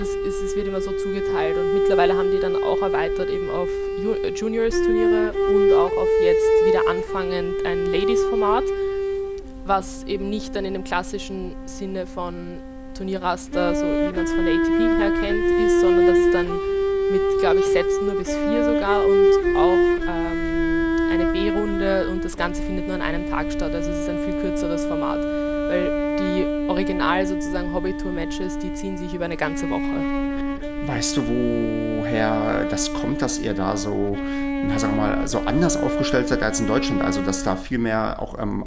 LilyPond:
\new Staff \with { instrumentName = "viola" } { \time 4/4 \tempo 4 = 51 g'1 | f'8 g'8 a'4 g'2 | c'2.~ c'8 d'8 | e'4 f'4 g'4. d'8 |
g'8 f'8 e'2 d'4~ | d'1~ | d'4 cis'4 d'2~ | d'4 cis'4 d'4 cis'4 | }